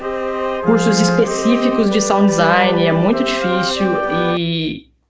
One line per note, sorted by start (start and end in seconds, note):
0.00 0.62 C4
0.00 0.62 G4
0.00 1.88 C5
0.00 0.63 D#5
0.62 1.26 F3
0.62 1.24 G#4
0.62 1.25 F5
1.24 1.86 C4
1.24 4.36 G4
1.24 1.85 D#5
1.85 3.11 G3
1.85 3.12 B4
1.85 3.10 D5
3.11 4.04 C4
3.11 3.74 C5
3.11 3.40 E5
3.40 3.71 F5
3.75 4.37 D5
3.75 4.37 G5
4.04 4.35 B3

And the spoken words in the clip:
cursos específicos de sound design é muito difícil e